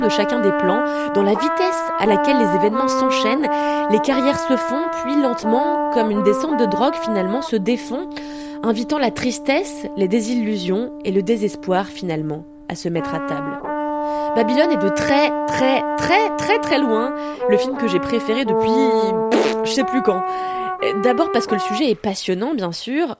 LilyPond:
\new Staff \with { instrumentName = "trombone" } { \time 4/4 \tempo 4 = 88 d'2 e'4 d'4 | c'4 d'4 e'2 | d'4 c'8 d'8 e'4 d'4~ | d'1~ |
d'2. cis'4 | d'1~ | d'4. b8 cis'4 a4~ | a4 fis'4. g'4 fis'8 | }